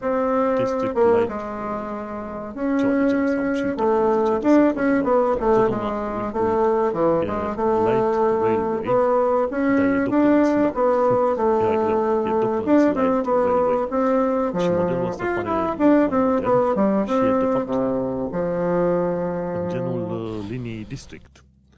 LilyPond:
\new Staff \with { instrumentName = "bassoon" } { \time 4/4 \tempo 4 = 95 c'4. ais8 gis2 | cis'2 a4 d'8 cis'8 | b8 a8 gis4 a4 e8 gis8 | a2 b4 cis'4 |
d'4 b4 a2 | d'8 c'8 b4 c'4 f4 | f'8 e'8 d'8 c'8 b8 g8 c'4 | c4 f2. | }